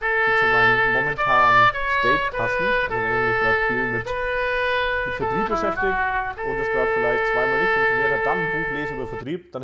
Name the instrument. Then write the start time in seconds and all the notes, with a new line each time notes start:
oboe
0.01 A4
1.17 D5
1.73 C#5
2.33 B4
2.89 A4
4.05 B4
5.21 A4
5.49 E4
5.75 F#4
6.36 A4